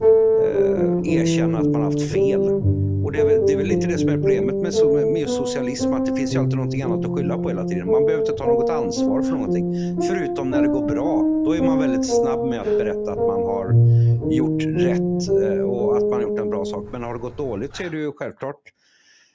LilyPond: \new Staff \with { instrumentName = "tuba" } { \time 4/4 \tempo 4 = 114 a4 g8 f8 e4 d4 | g4 g,4 a8 g8 f8 d8 | g4 a4 b4 c'4 | c4 f2 a4 |
ais4 c'4 f4 f'4 | d'4 dis'4 c'4 ais4 | gis4 ais4 ais,4 dis4 | f4 g4 gis2 | }